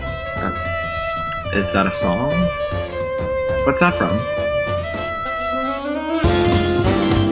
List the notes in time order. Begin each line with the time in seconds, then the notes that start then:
0.00 E5
1.43 D5
2.91 C5
3.88 D5
4.83 E5